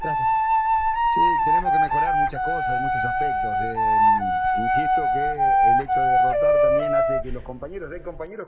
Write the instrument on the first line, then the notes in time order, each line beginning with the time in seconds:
flute
0.00 A5
0.94 A#5
1.38 A5
1.64 G5
1.89 A5
2.06 G5
2.34 F#5
3.75 A5
4.18 F#5
5.36 G5
5.86 F#5
6.32 D5
6.79 E5